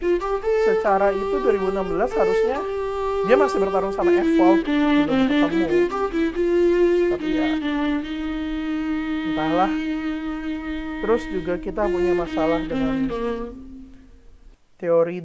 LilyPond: \new Staff \with { instrumentName = "viola" } { \time 4/4 \tempo 4 = 142 f'8 g'8 a'4 g'2~ | g'4 a'4 g'2~ | g'4. f'8 e'4 d'4 | c'8 d'8 e'8 f'8 g'8 e'8 f'4~ |
f'4 dis'4 d'4 dis'4~ | dis'1~ | dis'1 | f'4 dis'4 c'4 ais4 | }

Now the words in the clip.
secara itu 2016 harusnya dia masih bertarung sama Evolve belum ketemu. Tapi ya entahlah. Terus juga kita punya masalah dengan teori